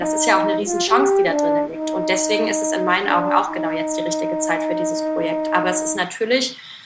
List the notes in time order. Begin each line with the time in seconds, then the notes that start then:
0.00 D#4
0.66 F4
0.87 G4
1.27 D4
1.68 D#4
3.05 D4
3.45 D#4